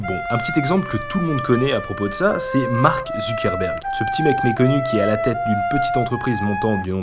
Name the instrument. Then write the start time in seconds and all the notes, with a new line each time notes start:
flute
0.02 F5
0.75 D5
2.30 C5
3.04 E5
3.82 G5
4.56 E5
5.33 F5
6.09 G#5